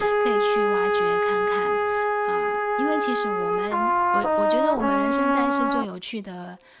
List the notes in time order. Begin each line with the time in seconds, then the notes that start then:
0.00 G#4
3.71 F4
4.24 D#4
4.80 C#4